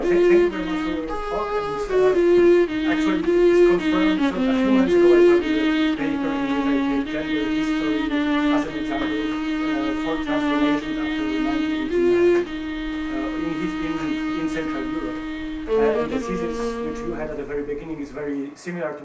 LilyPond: \new Staff \with { instrumentName = "viola" } { \time 4/4 \tempo 4 = 111 f'4 dis'4 gis'4. fis'8 | f'4 dis'4 f'4 dis'8. cis'16 | c'4 f'4 dis'4 cis'4~ | cis'4 dis'2 d'4 |
dis'2. d'4 | dis'2 f'4 dis'4~ | dis'1~ | dis'4 a8 ais16 c'16 ais2 | }